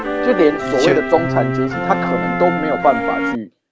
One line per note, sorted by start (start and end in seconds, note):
0.00 0.56 B3
0.00 0.58 D4
0.00 1.70 G4
0.00 0.58 D5
0.58 2.82 C4
0.58 1.16 C4
0.58 1.69 E5
1.16 1.72 C3
1.69 2.83 F3
1.69 2.81 A4
1.69 3.35 F5
2.81 3.35 A#3
2.81 3.35 C#4
2.81 3.35 A#4